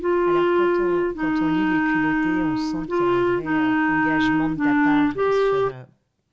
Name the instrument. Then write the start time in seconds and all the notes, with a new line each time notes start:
clarinet
0.00 F4
1.14 D#4
2.88 F4
3.42 D#4
4.56 D4
5.14 G4